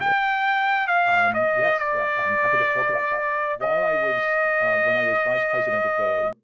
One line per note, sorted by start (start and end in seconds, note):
0.00 0.87 G5
0.87 1.32 F5
1.33 1.79 D#5
1.79 3.60 D5
3.60 6.32 D#5